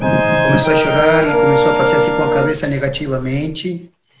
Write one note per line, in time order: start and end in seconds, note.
0.00 0.63 G#3
0.00 1.23 D#4
0.00 0.64 C5
0.00 0.64 G#5
0.64 1.27 D#3
0.64 2.54 A#4
0.64 1.27 G5
1.23 2.50 D4
1.23 2.54 F5
1.29 2.56 A#3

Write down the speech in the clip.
começou a chorar e começou a fazer assim com a cabeça negativamente